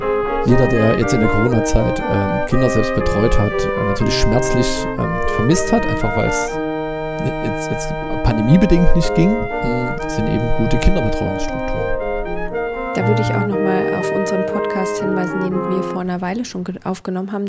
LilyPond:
<<
  \new Staff \with { instrumentName = "trumpet" } { \time 4/4 \tempo 4 = 120 gis'4 dis''4 f''4 g''4~ | g''4 dis''4 d''2 | c''2 d''4 dis''4 | f''4 g''2.~ |
g''2 f''2 | g''1 | f''8 g''16 gis''16 f''2 dis''4~ | dis''4 c''4 ais'4 gis'4 | }
  \new Staff \with { instrumentName = "horn" } { \time 4/4 gis'4 g'8 c''8 ais'4. c''8 | d''4 c''2 b'4 | g'4. a'8 ais'2~ | ais'1~ |
ais'4 c''2 ais'4~ | ais'2. c''4~ | c''8 gis'8 ais'4. gis'8 g'4 | ais'4. gis'4 g'8 f'4 | }
  \new Staff \with { instrumentName = "trombone" } { \time 4/4 c'8 cis'8 dis'8 gis'8 g'8 f'8 dis'4 | d'4 g'4 gis'4 g'8 f'8 | dis'2 f'4 dis'4~ | dis'8 d'8 dis'2.~ |
dis'2. d'4 | dis'1~ | dis'4. c'8 d'4 ais4 | dis'2~ dis'8 cis'8 c'4 | }
  \new Staff \with { instrumentName = "tuba" } { \time 4/4 gis8 ais8 c'4 d'4 dis'4 | b4 c'4 f4 g4 | c4 c'4 ais8 gis8 g8 dis8 | ais4 dis2. |
dis'8 d'8 c'8 ais8 gis4 ais4 | dis2 dis'8 d'8 c'8 ais8 | gis8 f8 ais4 ais,4 dis4 | g4 gis4 dis4 f4 | }
>>